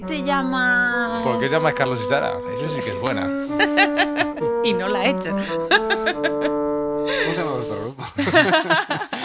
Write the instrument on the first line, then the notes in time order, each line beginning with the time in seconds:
bassoon
0.01 F#3
0.89 B3
3.04 C#4
3.47 D4
4.39 A#3
4.82 B3
5.03 F#3
5.27 G3
5.45 E3
5.71 A3
6.11 D3